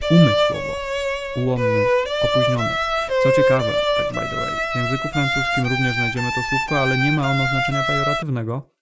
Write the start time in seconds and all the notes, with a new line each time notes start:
0.01 D5
0.53 C#5
1.56 B4
2.05 D5
2.58 E5
3.08 C5
3.59 D5
4.13 E5
5.12 F5
5.64 G5
6.16 A5
6.67 G5
7.22 F5
7.71 E5